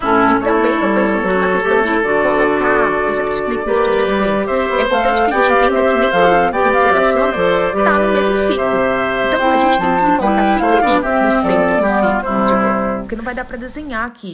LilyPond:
<<
  \new Staff \with { instrumentName = "flute" } { \time 4/4 \tempo 4 = 147 a'4 cis''2.~ | cis''4 d''2.~ | d''2. e''4 | f''4 g''8 f''8 e''4 f''4 |
g''8 f''8 e''4 d''2~ | d''4 e''2 g''4 | a''4 g''4 f''4 e''4 | d''2 c''2 | }
  \new Staff \with { instrumentName = "oboe" } { \time 4/4 e'4 a'2.~ | a'1~ | a'4 b'2 c''4~ | c''4 d''4 c''2 |
d''4. c''4. b'4~ | b'4 c''2.~ | c''4 b'4 c''8 d''8 g'4 | a'4 g'8 f'8 e'2 | }
  \new Staff \with { instrumentName = "clarinet" } { \time 4/4 cis'4 e'2 fis'4 | g'8 e'8 fis'2.~ | fis'4 g'2. | a'4 g'2 a'4 |
g'2 a'4 g'4~ | g'2. e'4 | c'8 d'8 e'4. d'8 c'4~ | c'4 b4 g2 | }
  \new Staff \with { instrumentName = "bassoon" } { \time 4/4 a,4 a4 g4 fis4 | a4 d2.~ | d4 ais4 g4 c'8 b8 | a4 b4 c'4 f4 |
b4 c'4 f4 g4~ | g4 c2 c'4 | f4 g4 a8 b8 c'4 | f4 g4 c2 | }
>>